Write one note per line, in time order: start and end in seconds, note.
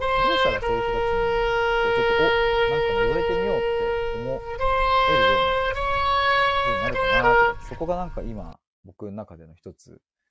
0.00 0.59 C5
0.61 4.59 A#4
4.59 5.74 C5
5.74 6.92 C#5
6.94 7.23 C5
7.23 7.52 A#4